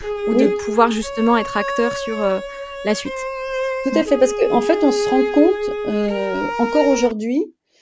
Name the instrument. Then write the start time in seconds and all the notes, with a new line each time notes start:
violin
0.02 G#4
1.01 C#5
3.04 C5
4.05 G#4
6.09 A#4